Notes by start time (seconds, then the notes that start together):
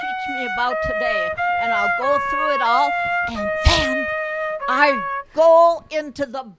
0.00 F#5
0.69 D#5
1.37 F5
2.02 C#5
2.65 F5
3.35 D#5
4.59 C#5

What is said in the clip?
teach me about today? And I'll go through it all, and then I go into the